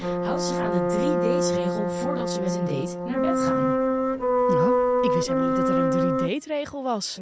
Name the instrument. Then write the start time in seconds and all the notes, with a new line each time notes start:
bassoon
0.00 F3
3.12 C4
4.19 B3
5.26 C4